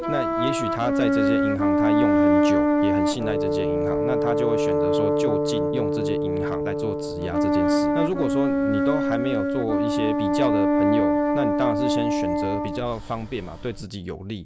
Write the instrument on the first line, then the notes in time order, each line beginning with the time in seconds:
bassoon
0.00 E4
0.79 C#4
1.57 D4
3.18 D3
7.30 D4
8.13 C#4
9.66 D4